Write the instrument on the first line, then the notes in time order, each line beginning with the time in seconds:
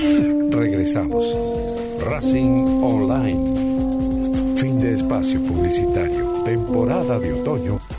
tuba
0.00 D4
1.10 A#3
2.22 C4
5.56 F4
6.67 B3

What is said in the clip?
Regresamos. Racing Online. Fin de espacio publicitario. Temporada de otoño